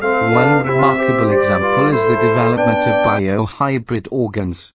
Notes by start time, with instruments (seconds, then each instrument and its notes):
0.00 tuba A3, trombone C4, horn A4, trumpet F5
0.32 tuba B3, trombone D4
0.64 tuba C4, trombone E4, horn G4, trumpet E5
0.78 trombone F4
0.97 trombone G4, horn C5
1.30 tuba G3, trumpet D5
1.59 trombone F4, horn B4
1.91 tuba A3, trombone E4, horn A4, trumpet C5
2.54 tuba B3, trombone D4, horn D5, trumpet G5